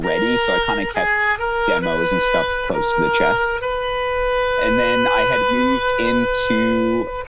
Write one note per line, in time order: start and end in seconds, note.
0.02 0.93 A#4
0.94 1.38 G#4
1.38 1.81 A#4
1.81 2.72 B4
2.73 3.61 A#4
3.61 7.24 B4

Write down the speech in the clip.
ready. So I kind of kept demos and stuff close to the chest. And then I had moved into